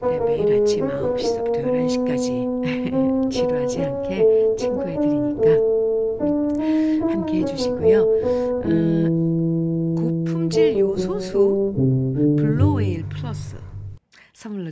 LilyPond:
\new Staff \with { instrumentName = "tuba" } { \time 4/4 \tempo 4 = 148 b8 ais8 gis4 cis'8 b8 ais4 | b2.~ b16 c'8.~ | c'16 b4 cis'4 a4 b8 cis'16~ | cis'16 d'4 a2 d'8.~ |
d'16 dis'4 e'8 dis'8 cis'8 b8 a8.~ | a16 b4 e2~ e8.~ | e2 a8 g8 fis4 | g4 c4 d4 g,4 | }